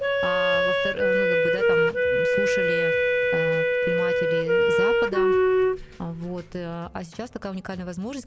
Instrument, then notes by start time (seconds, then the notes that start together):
clarinet
0.00 C#5
0.96 B4
1.58 A#4
1.94 B4
4.46 A#4
5.11 F#4